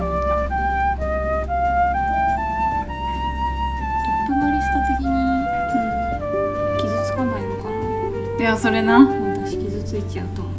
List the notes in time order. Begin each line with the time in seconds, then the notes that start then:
0.00 D5
0.49 G5
0.97 D#5
1.47 F5
1.93 G5
2.36 A5
2.87 A#5
3.81 A5
4.29 G5
5.02 F5
6.20 D5
7.15 C5
7.38 A#4
7.63 A4
8.12 A#4
8.61 G4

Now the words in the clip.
ど。トップバリスタ的に傷つかないのかな？いやそれな私傷ついちゃうと思う。